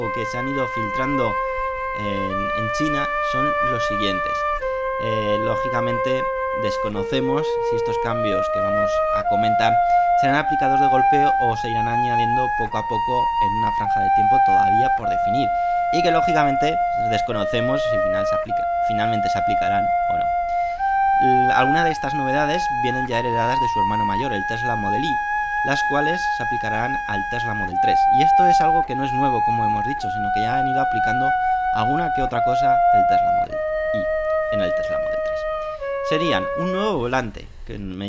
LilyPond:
\new Staff \with { instrumentName = "flute" } { \time 4/4 \tempo 4 = 52 c''2 d''2 | c''2 ais'4 dis''4 | f''4 g''4 gis''4 ais''4 | g''4 f''2 dis''4 |
f''2 g''4 gis''4 | ais''4 gis''2. | g''4 gis''4 fis''2 | f''4 dis''2 cis''4 | }